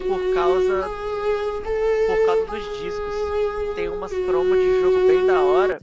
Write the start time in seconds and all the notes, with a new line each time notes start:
0.00 F#4
0.81 G#4
1.64 A4
2.47 G#4
4.11 F#4